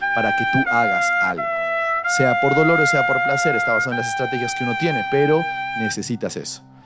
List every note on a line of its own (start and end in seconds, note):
0.00 0.65 G5
0.65 1.33 F5
1.37 2.03 E5
2.03 3.90 F5
3.90 5.95 G5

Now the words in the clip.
Para que tú hagas algo. Sea por dolor o sea por placer, está basado en las estrategias que uno tiene, pero necesitas eso.